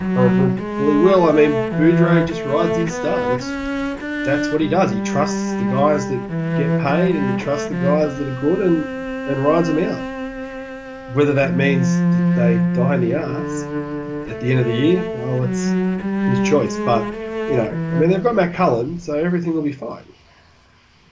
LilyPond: \new Staff \with { instrumentName = "cello" } { \time 4/4 \tempo 4 = 105 fis4 gis4 a4 e4 | a4 b4 cis'4 d'4 | g2. e4 | f8 g8 a8 f8 c'2~ |
c'1 | f2. d4~ | d4 a2 fis4 | g4 gis4 a4 e4 | }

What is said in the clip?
probably will. I mean, Boudreau just rides his star. That's that's what he does. He trusts the guys that get paid and trusts the guys that are good, and and rides them out. Whether that means that they die in the ass at the end of the year, well, it's his choice. But you know, I mean, they've got Matt Cullen, so everything will be fine.